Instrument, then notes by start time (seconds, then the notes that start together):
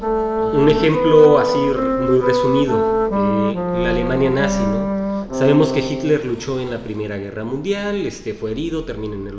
bassoon
0.00 A3
0.91 B3
1.74 C4
2.20 B3
2.66 A3
3.09 G3
3.53 F3
4.36 G3
5.28 C3